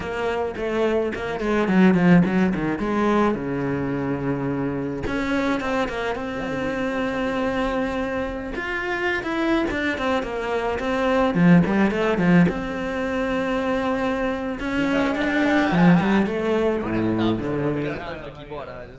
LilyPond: \new Staff \with { instrumentName = "cello" } { \time 4/4 \tempo 4 = 107 ais4 a4 ais8 gis8 fis8 f8 | fis8 dis8 gis4 cis2~ | cis4 cis'4 c'8 ais8 c'4~ | c'2.~ c'16 f'8.~ |
f'8 e'8. d'8 c'8 ais4 c'8.~ | c'16 f8 g8 a8 f8 c'4.~ c'16~ | c'2 cis'4 d'4 | f8 g8 a4 a,4 d4 | }